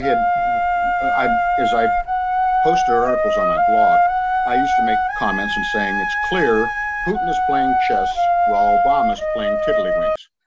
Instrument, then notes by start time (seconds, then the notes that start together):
flute
0.00 F5
2.05 F#5
3.06 D#5
3.56 F5
4.07 F#5
5.08 G#5
7.12 F#5
8.14 F5
9.17 D#5